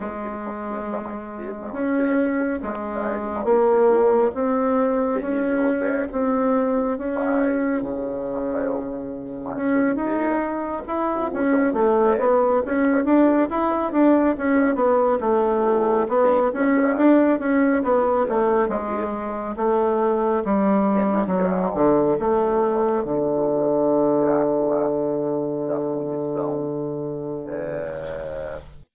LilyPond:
\new Staff \with { instrumentName = "bassoon" } { \time 4/4 \tempo 4 = 69 gis2 cis'4 gis4 | ais4 c'4 cis'4 c'4 | cis'4 cis2 cis'8 dis'8~ | dis'8 e'8 cis'8 a8 b8 cis'8 d'8 e'8 |
d'8 cis'8 b8 a4 b8 cis'8 d'8 | cis'8 b8 a8 gis4 a4 g8~ | g8 fis8 d8 a4 d4.~ | d1 | }